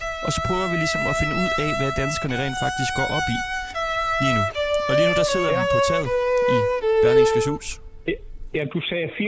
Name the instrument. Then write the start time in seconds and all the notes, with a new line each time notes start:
violin
0.00 E5
2.29 F#5
3.74 E5
4.54 D5
5.28 C#5
6.05 B4
6.80 A4